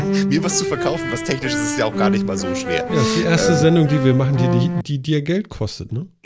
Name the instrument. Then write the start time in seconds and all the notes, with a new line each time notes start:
double bass
0.00 G3
0.49 G4
0.73 F4
0.93 E4
1.44 D4
1.92 G3
2.40 C4
2.63 B3
2.88 A3
3.39 B3
3.86 C4
4.36 F3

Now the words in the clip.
Mir was zu verkaufen, was technisch ist, ist ja auch gar nicht mal so schwer. Ja, ist die erste Ähm. Sendung, die wir machen, die, die, die dir Geld kostet, ne?